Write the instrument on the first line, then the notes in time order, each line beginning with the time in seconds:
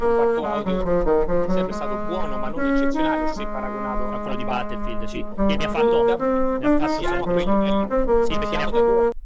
bassoon
0.00 A#3
0.41 G#3
0.65 F#3
0.84 F3
1.04 D#3
1.27 F3
1.47 F#3
1.69 G#3
2.55 C#4
2.93 D#4
3.35 G#3
5.36 G3
5.57 G#3
5.75 A#3
6.18 C4
6.62 D4
6.80 D#4
7.02 F4
7.25 F3
7.45 G3
7.89 C4
8.06 A#3
8.29 G#3
8.71 A#3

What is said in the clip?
comparto audio sempre stato buono ma non eccezionale se paragonato a quello di Battlefield, sì, che mi ha fatto, sì, mi ha fatto siamo sempre, a quei livelli. Sì, perché siamo ha... davvero